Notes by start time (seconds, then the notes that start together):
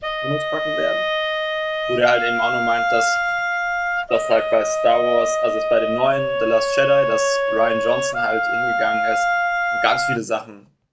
0.02 D#5
2.01 F5
4.08 D#5
6.11 C#5
8.14 F5